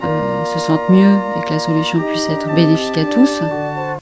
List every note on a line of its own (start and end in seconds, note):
0.00 2.00 A#3
0.00 1.97 F4
0.00 1.99 D5
0.00 2.47 A#5
1.97 2.25 D#4
1.97 3.47 G4
1.97 2.99 D#5
2.26 2.51 D4
2.47 2.99 C4
2.47 3.97 A5
2.99 3.49 D4
2.99 3.75 D5
3.49 3.99 D3
3.49 3.99 F#4
3.75 3.99 C5